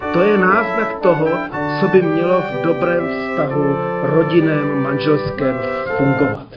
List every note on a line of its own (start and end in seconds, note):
0.00 0.51 D4
0.00 0.49 F#4
0.00 1.50 A4
0.00 0.48 D5
0.48 1.00 C#4
0.48 1.01 E4
0.48 0.98 E5
1.00 1.50 D4
1.00 1.24 D4
1.00 1.25 F#5
1.24 1.49 E4
1.24 1.50 G5
1.52 2.00 D3
1.52 2.02 F#4
1.52 3.26 D5
1.52 2.00 A5
2.00 2.50 G3
2.00 2.27 G4
2.00 2.98 G5
2.27 2.52 F#4
2.50 2.99 B3
2.50 3.50 G4
2.98 3.49 C4
2.98 3.48 E5
3.26 4.38 C5
3.49 4.37 F3
3.49 4.37 A4
3.49 5.36 D5
4.37 5.36 G3
4.37 5.88 G4
4.37 5.37 B4
5.36 5.59 C4
5.36 6.35 C5
5.36 5.86 E5
5.59 5.84 B3
5.86 6.35 A3
5.86 6.35 A4
5.86 6.35 F5